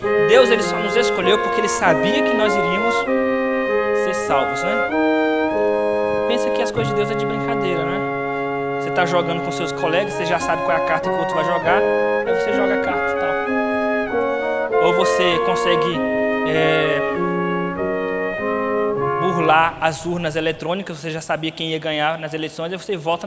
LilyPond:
<<
  \new Staff \with { instrumentName = "trumpet" } { \time 4/4 \tempo 4 = 98 dis''4 f''4 cis''4 dis''4 | f''4 dis''2 f''4 | g''4 gis''2 f''4~ | f''1 |
gis''2 ais''4 gis''4 | fis''4 f''8 fis''8 gis''4 fis''4 | f''8 dis''8 cis''4 dis''4 f''8 dis''8 | cis''4 dis''2 cis''4 | }
  \new Staff \with { instrumentName = "horn" } { \time 4/4 c''2~ c''8 ais'8 gis'4~ | gis'8 ais'8 c''2 cis''8 c''8 | ais'4 c''2 gis'4~ | gis'1~ |
gis'4 cis''2 c''4 | cis''2 dis''4 cis''4 | c''4 ais'4 gis'2~ | gis'4 ais'4 gis'2 | }
  \new Staff \with { instrumentName = "trombone" } { \time 4/4 gis'2 f'4 dis'4 | f'4 g'4 gis'2 | dis'2. cis'4~ | cis'1~ |
cis'8 dis'8 f'4 fis'8 f'8 dis'4 | ais'4 gis'2 cis'8 dis'8 | f'2 dis'4 cis'4~ | cis'2 c'4 f'4 | }
  \new Staff \with { instrumentName = "tuba" } { \time 4/4 gis8 g8 f8 gis8 ais4 c'4 | cis'4 c'4 gis4 cis'4 | dis'4 gis2 cis4~ | cis1~ |
cis4 cis'4 fis4 gis4 | ais8 c'8 cis'4 c'4 ais4 | a4 ais4 c'4 cis'4 | f4 fis4 gis4 cis4 | }
>>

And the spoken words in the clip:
Deus ele só nos escolheu porque ele sabia que nós iríamos ser salvos, né? Pensa que as coisas de Deus é de brincadeira, né? Você está jogando com seus colegas, você já sabe qual é a carta que o outro vai jogar, aí você joga a carta e tal. Ou você consegue é, burlar as urnas eletrônicas, você já sabia quem ia ganhar nas eleições, aí você vota